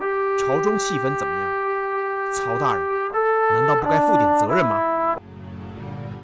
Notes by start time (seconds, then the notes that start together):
0.00 G4
3.13 A4
3.83 D4
4.48 E4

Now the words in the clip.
朝中气氛怎么样？曹大人，难道不该负点责任吗？